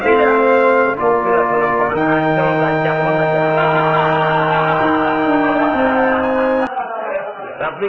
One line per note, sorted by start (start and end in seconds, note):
0.00 0.98 A3
0.00 0.96 C4
0.00 0.96 C5
0.00 0.95 F5
0.96 1.93 A#3
0.96 1.91 F4
0.96 5.73 A#4
0.96 1.94 D5
1.93 4.79 D#3
1.93 6.67 D#4
1.93 6.22 G5
4.80 5.25 D#4
5.25 5.73 D4
5.73 6.67 C4
5.73 6.67 C5
6.22 6.67 G#5